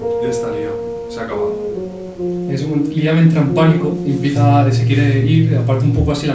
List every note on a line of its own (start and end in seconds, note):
0.00 1.30 A#3
1.30 1.74 G#3
1.74 2.17 F#3
2.17 2.59 F3
2.59 3.46 D#3
3.47 4.34 F3
4.34 6.08 A#2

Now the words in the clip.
ya está, Liam, se ha acabado. Ese momento Liam entra en pánico empieza, se quiere ir, aparte un poco así la